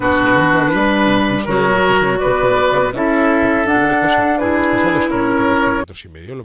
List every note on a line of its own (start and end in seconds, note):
0.00 0.72 B3
0.00 1.45 D4
0.00 0.71 F#4
0.00 1.45 B4
0.71 1.47 G3
0.71 1.44 B4
1.44 2.21 F#3
1.44 2.93 F#4
1.44 2.17 A#4
1.44 2.18 C#5
2.18 2.92 B3
2.18 2.93 B4
2.18 2.91 D5
2.92 3.65 C#4
2.92 3.66 E4
2.92 4.39 A4
2.92 3.67 E5
3.65 5.09 D4
3.65 4.39 D4
3.65 4.37 F#5
4.37 5.84 E4
4.37 5.10 G#4
4.37 5.11 B4
5.09 5.82 C#4
5.09 5.83 A#4
5.15 5.84 C#5